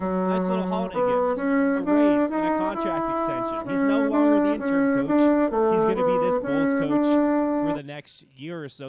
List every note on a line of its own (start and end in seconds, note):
0.00 0.91 F#3
0.93 1.36 B3
1.36 1.81 C#4
1.85 2.29 D4
2.29 2.73 D#4
2.73 3.65 E4
3.65 4.11 C#4
4.11 4.57 D4
4.58 5.04 C#4
5.07 5.50 D4
5.50 5.94 A3
5.94 6.40 B3
6.42 6.87 C#4
6.87 7.78 D4